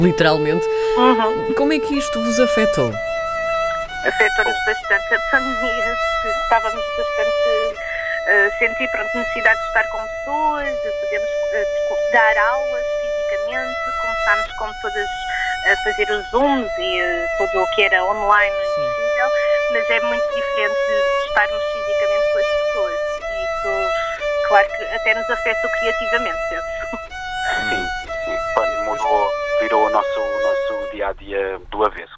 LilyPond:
\new Staff \with { instrumentName = "violin" } { \time 4/4 \tempo 4 = 62 a'2 d''4 e''4 | fis''4 e''2 d''4 | e''2. d''4~ | d''2 e''4 fis''4~ |
fis''4 e''2 d''4~ | d''4 cis''4 d''2 | e''4 d''8 e''2~ e''8 | fis''4 e''4 d''4 cis''4 | }